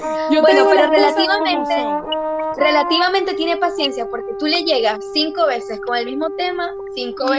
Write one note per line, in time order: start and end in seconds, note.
0.00 1.51 D#4
1.51 2.03 D4
2.05 2.57 D#4
2.59 3.08 F4
3.08 7.20 G4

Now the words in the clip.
Yo Bueno, tengo pero relativamente- relativamente tiene paciencia porque tú le llegas cinco veces con el mismo tema, cinco Y